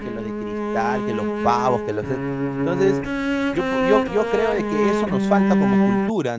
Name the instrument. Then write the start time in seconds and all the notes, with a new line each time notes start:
cello
0.00 G#3
2.02 C#3
3.05 C#4
3.56 C4
4.06 A#3
4.55 G#3
5.10 G3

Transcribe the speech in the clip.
que los de cristal, que los pavos, que los... Entonces, yo, creo de que eso nos falta como cultura,